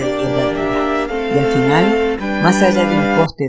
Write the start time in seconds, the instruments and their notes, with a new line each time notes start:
0.00 cello A#3, viola D4, violin G4 D5
0.56 violin E5
1.07 cello A3, viola C4, violin A4 F5
2.19 cello G3, viola D4, violin B4 G5
2.74 violin F5